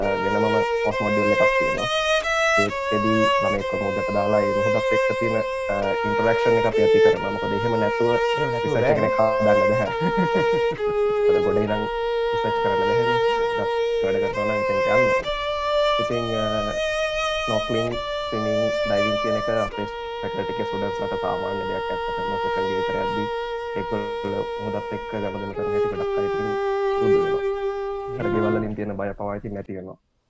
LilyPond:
\new Staff \with { instrumentName = "violin" } { \time 4/4 \tempo 4 = 67 ais'4 c''4 dis''8 e''8 cis''4 | c''2~ c''8 ais'4 a'8 | ais'2 c''4 ais'4 | gis'4 ais'2. |
c''4 d''4 dis''2 | d''2 ais'2~ | ais'1~ | ais'8 gis'8 g'2~ g'8 f'8 | }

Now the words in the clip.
වෙනම කොස් මොඩියල්ල එකක් තියෙනවා. ඒකෙදී ළමෙක් මුදට දාලා මුහදත් එක්ක තියෙන ඉන්ටරක්ෂන් එක අපි ඇති කරන මොකද එහෙම නැතුව ගෙන කාදන්න බැහැ මොද ගොඩ ඉදම් විසච් කරන්න බැහැනි මුදත් වැඩ කරන එතෙන්ට යන්න ඕන. ඉතිං ස්නොක්ලිං ස්විමිං ඩයිවින් කියන එක අපේ ෆැකටික සුඩන්ස්ලට සාමාන්‍ය දෙයක් ඇත්තටම සකන්ඩිය තර ඇදී එකොල්ල මුදත් එක්ක ගමදන කරන හැටි ගොඩක් අයිතින් පුරුදු වෙනවා. අරගේ වල්ලින් තියෙන බය පවායිති නැතිවෙනවා